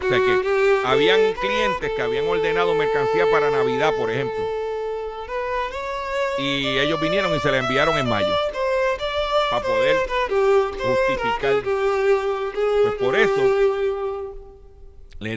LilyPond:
\new Staff \with { instrumentName = "violin" } { \time 4/4 \tempo 4 = 134 fis'4 g'4 a'4 b'4 | a'1~ | a'2.~ a'8. b'16~ | b'8. cis''2 d''4~ d''16~ |
d''4 e''4 d''4 c''4 | d''4. c''4 b'8 g'4 | c''4 ais'8 gis'8 g'2 | gis'4 g'2. | }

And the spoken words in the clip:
O sea que habían clientes que habían ordenado mercancía para Navidad, por ejemplo. Y ellos vinieron y se la enviaron en mayo. Para poder justificar. Pues por eso le